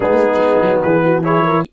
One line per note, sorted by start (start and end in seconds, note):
0.00 0.58 G#3
0.00 1.23 B3
0.00 0.82 D#4
0.00 0.81 G#4
0.60 0.81 F#3
0.82 1.65 E3
0.82 1.03 G#4
0.82 1.23 B4
1.04 1.24 F#4
1.23 1.64 E4
1.23 1.43 G#4
1.23 1.65 C#5
1.43 1.64 A#4